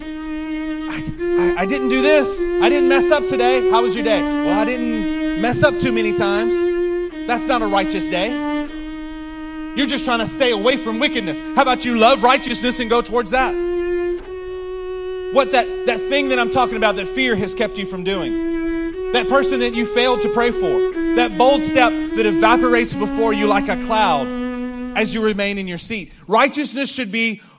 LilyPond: \new Staff \with { instrumentName = "viola" } { \time 4/4 \tempo 4 = 76 dis'4. f'8 g'4 f'4 | fis'4 d'4 dis'4 f'4~ | f'4 dis'4. d'8 dis'4~ | dis'1~ |
dis'4 f'4 fis'2~ | fis'2. e'4 | fis'4 gis'4 fis'8 e'8 dis'4 | e'4 cis'4 b2 | }